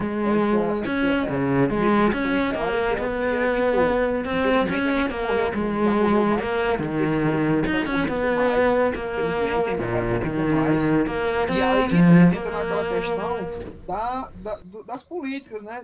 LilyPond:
\new Staff \with { instrumentName = "cello" } { \time 4/4 \tempo 4 = 141 gis2 cis'4 cis4 | gis4 cis'4 ais4 b4~ | b2 c'4 cis'4 | ais4 gis2 ais4 |
dis2 dis'8 cis'8 b4~ | b4 ais2 ais,4 | dis2 ais4 c'4 | f4 ais2. | }